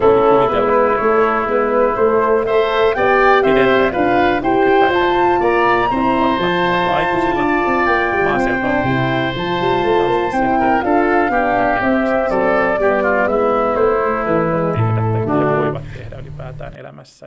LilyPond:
<<
  \new Staff \with { instrumentName = "flute" } { \time 4/4 \tempo 4 = 122 a'4 b'4 cis''4 b'4 | c''4 e''4 g''4 e''4 | f''4 g''4 a''4 ais''4~ | ais''4 a''2. |
g''2. a''4~ | a''4 g''4 f''2 | e''4 d''2 e''4 | c''4 b'4 a'4 fis'4 | }
  \new Staff \with { instrumentName = "oboe" } { \time 4/4 e'1~ | e'4 c''4 d''4 c''4 | b'4 c''2 d''4 | c''2. d''4~ |
d''4 c''2.~ | c''4. ais'8 a'4 g'4~ | g'4 a'4 g'8 f'8 e'4~ | e'2. d'4 | }
  \new Staff \with { instrumentName = "horn" } { \time 4/4 cis'4 b4 a4 b4 | a4 a'4 g'2 | f'4 g'4 f'2 | e'4 f'2.~ |
f'4. d'8 e'4 f'4~ | f'4 e'4 f'4 d'4 | c'2 b2~ | b8 a4 gis8 a2 | }
  \new Staff \with { instrumentName = "tuba" } { \time 4/4 a4 gis4 a4 gis4 | a2 b4 c'4 | d'4 e'4 f'4 ais4 | c'4 f4 f'8 e'8 d'8 c'8 |
ais8 g8 c'4 c4 f8 g8 | a8 ais8 c'4 d'4 b4 | c'4 fis4 g4 gis4 | a4 e4 a,4 d4 | }
>>